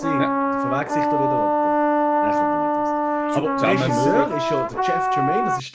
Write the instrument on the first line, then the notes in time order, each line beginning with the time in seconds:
trombone
0.00 C#4
0.88 D4
3.42 C#4
3.87 D4
4.28 E4
4.76 F#4